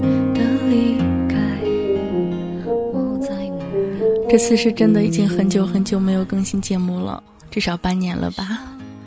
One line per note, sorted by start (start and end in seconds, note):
0.00 1.59 C4
1.59 1.84 G#3
1.84 2.10 G3
2.11 2.64 F3
2.66 2.93 A#3
2.93 3.19 C4
3.19 3.71 C#4
3.71 3.98 G3
3.98 4.25 A3
4.25 4.77 A#3
4.77 5.28 E3
5.28 5.81 F3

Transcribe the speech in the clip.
的离开，我在这次是真的已经很久很久没有更新节目了，至少半年了吧？